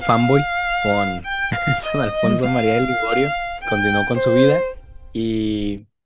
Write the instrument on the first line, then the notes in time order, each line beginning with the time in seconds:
violin
0.00 F5
1.24 G5
1.52 F5
1.82 D#5
2.42 F5
3.60 G5
4.14 C5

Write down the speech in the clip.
fanboy con San Alfonso María de Ligorio, continuó con su vida y